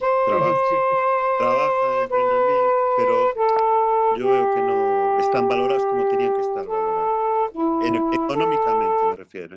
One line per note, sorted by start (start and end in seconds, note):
0.00 2.09 C5
2.09 3.34 B4
3.34 4.17 A4
4.19 6.66 G4
6.66 7.49 A4
7.51 8.31 E4
8.31 9.14 A4